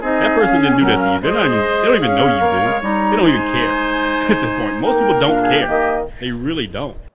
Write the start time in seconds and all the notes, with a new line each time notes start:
0.00 C4 D#4 G#4 D#5
0.39 C#4 F5
0.62 F#5
0.70 G#5
0.80 F#3 A#4 F#5
0.98 F5
1.21 G#3 G#4 C5 D#5
2.01 C#4 C#5 F5
2.40 A#3 A#4
2.64 G#3
2.81 G3 D#4 A#5
3.20 G#3 C5 G#5
4.83 A#3 A#4 G5
5.23 A#2 D4 F5
5.41 G#4
5.61 A#3 G4
5.68 D#3 D#5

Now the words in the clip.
that person didn't do that to you. They're not even. They don't even know you, dude. They don't even care at this point. Most people don't care. They really don't.